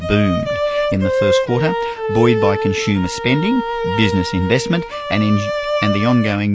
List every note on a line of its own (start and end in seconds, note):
0.00 0.45 D#5
0.45 0.94 D5
1.00 1.47 C5
1.47 1.95 A#4
1.95 2.93 A4
2.93 4.90 A#4
4.90 6.37 D5